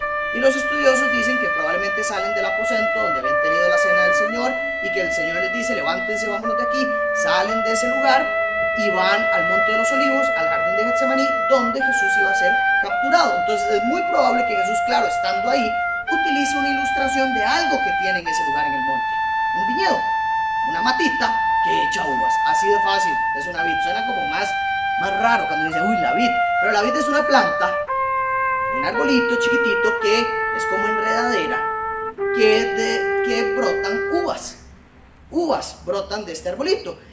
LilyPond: \new Staff \with { instrumentName = "trumpet" } { \time 4/4 \tempo 4 = 56 d''2 e''4 d''4 | e''2 d''4 e''4~ | e''2. g''4 | f''2. g''4~ |
g''4 a''2.~ | a''2 g''2 | f''4 d''4 c''4 ais'4 | a'2 g'2 | }